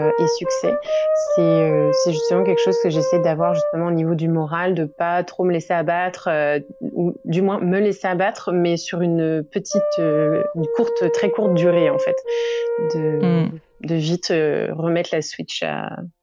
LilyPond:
\new Staff \with { instrumentName = "horn" } { \time 4/4 \tempo 4 = 142 ais'4 c''8 d''8 dis''4 d''4 | c''4 ais'2 c''4 | d''4 c''2.~ | c''1~ |
c''1~ | c''2. d''4~ | d''4 ais'2 c''4~ | c''4 ais'2. | }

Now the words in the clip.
et succès. C'est c'est justement quelque chose que j'essaie d'avoir justement au niveau du moral, de pas trop me laisser abattre, ou du moins me laisser abattre, mais sur une petite, une courte, très courte durée en fait, de mm. de vite remettre la switch à